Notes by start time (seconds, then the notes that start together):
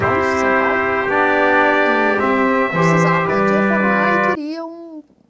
0.00 C4 E4 G4 C5
1.07 B3 D4 D5
2.18 C4 E5
2.72 E3 G4 C5
3.26 G3 B4 D5
3.82 F4